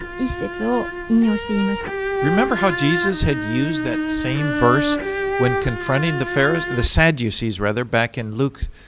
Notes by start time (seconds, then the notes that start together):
0.00 F4
1.22 A#4
1.87 G4
2.49 F4
3.11 D#4
4.37 D4
5.01 G4
5.63 F4